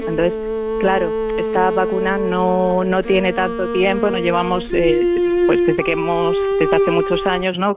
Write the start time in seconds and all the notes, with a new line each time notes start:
0.00 A3
3.04 A#3
4.70 F4
5.78 G4